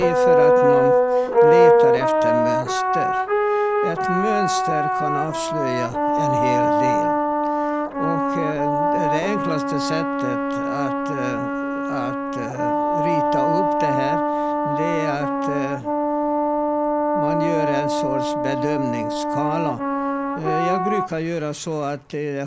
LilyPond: \new Staff \with { instrumentName = "trombone" } { \time 4/4 \tempo 4 = 91 b2 ais4 dis'4 | fis'4 gis'4 fis'2 | e'4 d'2. | cis'4 d'4 cis'2~ |
cis'2. d'4~ | d'2. cis'4 | d'1~ | d'2 cis'4 fis'4 | }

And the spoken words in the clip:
är för att man letar efter mönster ett mönster kan avslöja en hel del. Och eh, det enklaste sättet att, eh, att eh, rita upp det här, det är att man gör en sorts bedömningsskala. Jag brukar göra så att den